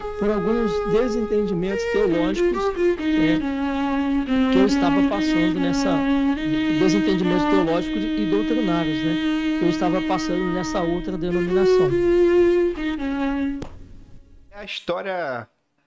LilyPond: \new Staff \with { instrumentName = "viola" } { \time 4/4 \tempo 4 = 141 gis'1 | ais'4 dis'8 f'8 g'8 f'8 dis'4 | cis'2 c'4 cis'4 | dis'4 cis'2 dis'4~ |
dis'4 d'4 dis'2~ | dis'1~ | dis'2~ dis'8 f'8 fis'4 | f'2 dis'8 cis'4. | }